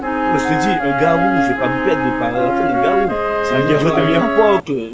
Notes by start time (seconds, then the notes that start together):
0.00 C4 D#4 G#4 G#5
0.42 F#5
0.77 C#4 F5
1.55 C4 D#4 G#5
2.33 C#4 F4 F5
2.70 F#4 C#5
3.06 G#3 G#4 C5 D#5
3.83 C#4 C#5
3.90 E5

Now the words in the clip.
Je te dis, un garou, je vais pas me perdre de pas entendre un garou. C'est Un garou, à l'époque.